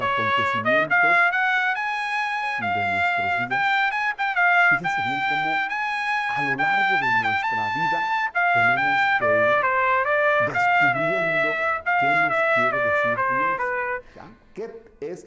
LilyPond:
\new Staff \with { instrumentName = "trumpet" } { \time 4/4 \tempo 4 = 137 cis''4. dis''8 f''4 fis''4 | gis''2 f''2 | g''4 gis''8 g''8 f''4 g''4~ | g''4 gis''2 g''4 |
a''8 g''8 a''2 f''4 | g''4 d''4 c''4 d''4 | f''4 e''2 f''4 | e''4 d''4 c''4 b'4 | }